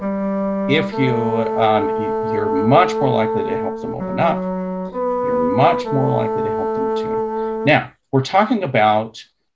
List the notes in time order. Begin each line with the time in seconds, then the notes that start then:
0.00 G3
0.90 A3
3.98 F#3
4.91 B3
5.83 A3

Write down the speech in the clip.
if you, um, you're much more likely to help them open up, you're much more likely to help them attune. Now, we're talking about